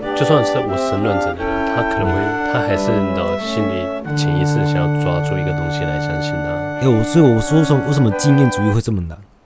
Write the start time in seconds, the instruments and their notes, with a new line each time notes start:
0.00 double bass B3, horn D4, saxophone G4, clarinet D5
0.67 double bass C4, horn C4, clarinet E5
1.00 horn D4, clarinet F5
1.35 double bass C#4, horn E4, saxophone A4, clarinet G5
2.04 double bass D4, clarinet F#5
2.37 horn D4
2.68 double bass G3, saxophone B4, clarinet E5
3.04 horn C#4
3.21 horn B3
3.38 double bass A3, horn C#4, saxophone A4
4.03 double bass D3, horn D4, clarinet F#5
6.75 double bass D4
7.43 double bass C#4
8.09 double bass B3, saxophone B4, clarinet G5